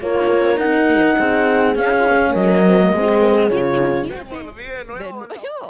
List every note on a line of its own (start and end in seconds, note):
0.00 0.57 A#3
0.00 0.59 F4
0.00 1.18 A#4
0.00 0.58 C#5
0.57 1.15 D#4
0.57 1.76 D#4
0.57 1.75 F#5
1.18 1.75 C4
1.18 2.31 G#4
1.75 2.33 C#4
1.75 2.63 C#4
1.75 2.34 F5
2.31 2.92 F#3
2.31 2.89 A#4
2.31 3.48 D#5
2.66 2.79 C4
2.79 2.94 A#3
2.91 3.50 G#3
2.91 3.49 C4
2.91 4.08 G#4
3.48 4.09 C#3
3.48 4.08 F4
3.48 4.06 C#5